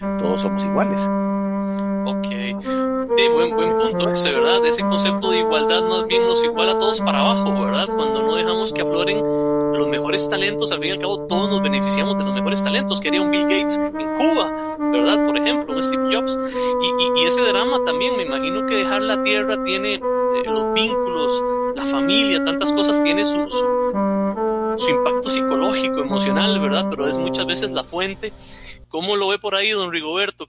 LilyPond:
\new Staff \with { instrumentName = "bassoon" } { \time 4/4 \tempo 4 = 69 g2. c'8 ais8 | a8 f8 ais8 g8 a4 ais8 a8 | g4 a4 d2~ | d4 g2 d'4 |
dis'4 d'4 c'4 b4~ | b4 c'2 b8 a8 | b4 cis'4 d'4 b8 g8 | a8 b8 c'4 g4 c4 | }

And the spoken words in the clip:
todos somos iguales. Ok. Sí, buen, buen punto ese, ¿verdad? Ese concepto de igualdad más bien nos iguala a todos para abajo, ¿verdad? Cuando no dejamos que afloren los mejores talentos, al fin y al cabo todos nos beneficiamos de los mejores talentos que haría un Bill Gates en Cuba, ¿verdad? Por ejemplo, un Steve Jobs. Y, y, y ese drama también, me imagino que dejar la tierra tiene eh, los vínculos, la familia, tantas cosas, tiene su, su, su impacto psicológico, emocional, ¿verdad? Pero es muchas veces la fuente. ¿Cómo lo ve por ahí, don Rigoberto?